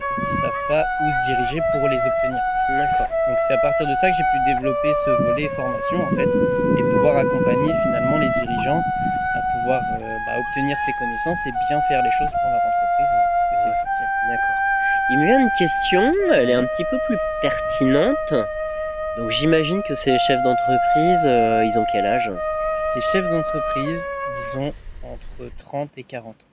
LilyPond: \new Staff \with { instrumentName = "flute" } { \time 4/4 \tempo 4 = 78 cis''4 fis''4 e''4 fis''4 | e''4 fis''4 d''4 cis''4 | b'2 e''4 fis''4~ | fis''4 gis''2 fis''4 |
f''2 g''2~ | g''4 dis''2.~ | dis''2 f''2~ | f''4 dis''2 cis''4 | }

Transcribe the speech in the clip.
ou qui savent pas où se diriger pour les obtenir. D'accord. Donc c'est à partir de ça que j'ai pu développer ce volet formation en fait et pouvoir accompagner finalement les dirigeants à pouvoir euh, bah, obtenir ces connaissances et bien faire les choses pour leur entreprise euh, parce que c'est Ouais. essentiel. D'accord. Il me vient une question, elle est un petit peu plus pertinente. Donc j'imagine que ces chefs d'entreprise, euh, ils ont quel âge? Ces chefs d'entreprise, ils ont entre 30 et 40 ans.